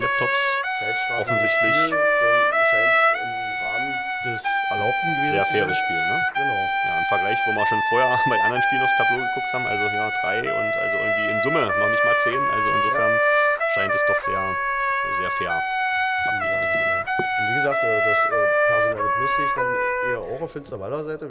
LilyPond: \new Staff \with { instrumentName = "trumpet" } { \time 4/4 \tempo 4 = 95 cis''4 fis''4 e''4 d''4 | e''4 fis''2 g''4~ | g''4 fis''4 g''2 | a''4. g''4 fis''4.~ |
fis''8 e''2 d''4 cis''8~ | cis''8 d''4 e''8 d''8 cis''4.~ | cis''8 fis''4. e''4 fis''4 | e''4 d''4 cis''4 b'4 | }